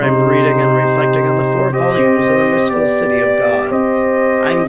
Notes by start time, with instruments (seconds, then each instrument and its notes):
0.00 tuba C3, trombone D#4, horn G4, trumpet C5
1.72 trombone G4, horn C5, trumpet D#5
1.97 tuba C4
2.69 tuba B3, trumpet D5, horn D5
3.69 tuba C4, horn C5, trumpet D#5